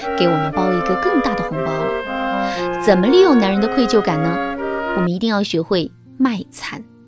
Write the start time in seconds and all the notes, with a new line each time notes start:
0.00 C#4 A#4 E5 G5
0.51 D4 A4 D5 F5
0.77 C4
1.00 B3 G#4
1.51 C4 G4 C5 E5
1.77 A#3
2.04 G#3 C4 F5
2.29 G3
2.53 F3 F4 G#5
3.03 A#3 C#5 F#5
3.52 C4 G#4 D#5
4.04 C#4 F5
4.10 C#5
4.56 G4 A#4 D#5
4.84 F4